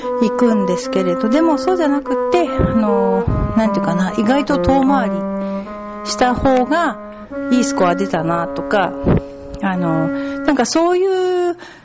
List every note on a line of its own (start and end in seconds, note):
0.00 0.81 B3
0.81 2.03 C4
2.04 2.44 B3
2.44 2.85 C4
2.85 3.25 A#3
3.27 3.63 G#3
3.63 4.03 G3
4.05 4.46 G#3
4.47 4.85 F3
4.85 5.64 G3
5.64 7.26 G#3
7.30 8.11 C#4
8.13 9.71 C#3
9.71 10.53 C#4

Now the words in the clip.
行くんですけれど、でもそうじゃなくって、あの、なんていうかな、意外と遠回りした方が、いいスコア出たなとか、あの、なんかそういう